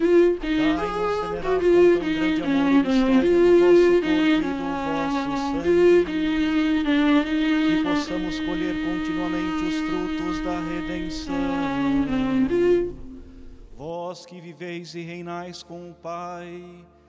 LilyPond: \new Staff \with { instrumentName = "viola" } { \time 4/4 \tempo 4 = 149 f'4 dis'4 gis'4. fis'8 | f'4 dis'4 cis'4 c'4 | f'2 dis'4 cis'4~ | cis'2 f'4 dis'4~ |
dis'4 d'4 dis'4. d'8 | dis'1~ | dis'1 | cis'2 c'4 f'4 | }